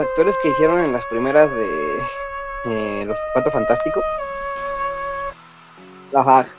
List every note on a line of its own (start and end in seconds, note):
0.00 0.76 C5
0.77 3.04 C#5
3.07 4.18 D#5
4.18 5.32 C#5